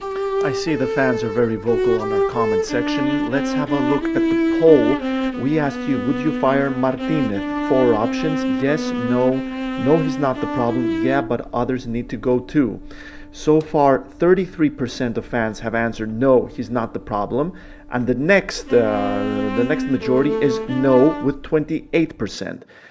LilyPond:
\new Staff \with { instrumentName = "viola" } { \time 4/4 \tempo 4 = 90 g'4 a'4. fis'8 g'8 a'8 | d'4 c'8 d'8 e'4 d'8 c'8 | b2~ b8 c'8 d'4 | c'4 b4 c'4. d'8 |
e'4 d'2.~ | d'1~ | d'1 | c'2 a4 d'4 | }